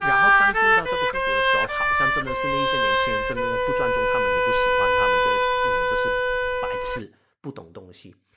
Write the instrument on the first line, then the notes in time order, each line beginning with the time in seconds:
oboe
0.00 G4
0.53 A4
0.84 B4
1.13 C5
1.67 D5
2.25 C5
3.35 B4